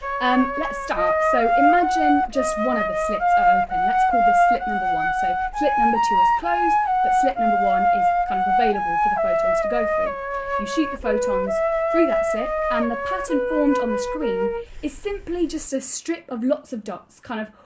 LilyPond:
\new Staff \with { instrumentName = "flute" } { \time 4/4 \tempo 4 = 131 cis''2 dis''4 f''4 | fis''4 dis''2 f''4 | fis''4 f''4 fis''2 | gis''4 ais''4 gis''4 fis''4 |
f''2 fis''4 gis''4 | e''4 dis''4 cis''2 | b'4 e''2 dis''4 | cis''4 b'2 ais'4 | }